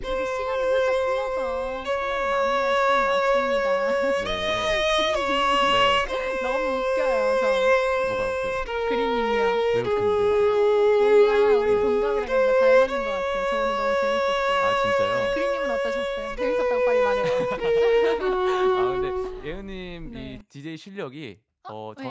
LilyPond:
\new Staff \with { instrumentName = "violin" } { \time 4/4 \tempo 4 = 99 c''2. cis''4~ | cis''2. dis''4~ | dis''8 cis''4. c''2~ | c''2~ c''16 ais'4.~ ais'16~ |
ais'16 gis'2.~ gis'8.~ | gis'16 c''4 cis''2~ cis''8.~ | cis''2. b'4~ | b'4 ais'4 fis'2 | }